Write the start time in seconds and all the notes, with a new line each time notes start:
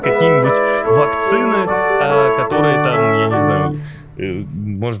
0.00 G#3 B3 B4 E5
0.41 E4 D5
0.84 A3 A4 C#5
1.25 G3
1.66 F#3 F#4 D5
1.87 G3
2.09 A3 E4 C#5
2.50 D3 F#4 D5
2.90 A3 C#4 E5
3.30 D3 F#4 D5